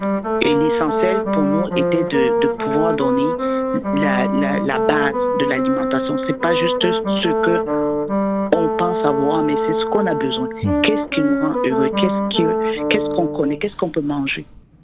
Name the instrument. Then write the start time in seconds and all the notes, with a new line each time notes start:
bassoon
0.00 G3
0.23 A3
0.42 A#3
0.86 A3
1.24 G3
1.69 F3
2.11 A#3
2.57 A3
2.97 B3
3.37 C4
3.83 G3
4.71 A3
5.11 B3
5.53 C4
6.39 B3
6.80 A3
7.04 G3
7.22 A3
7.65 D3
8.08 G3
8.51 A3
10.63 D4
11.11 C#4
11.51 B3
11.68 A3
11.91 G3
12.32 A3
12.74 D3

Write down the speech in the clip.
Et l'essentiel pour nous était de, de pouvoir donner la, la, la base de l'alimentation. C'est pas juste ce que on pense avoir, mais c'est ce qu'on a besoin. Qu'est-ce qui nous rend heureux? Qu'est-ce qu'on connaît? Qu'est-ce qu'on peut manger?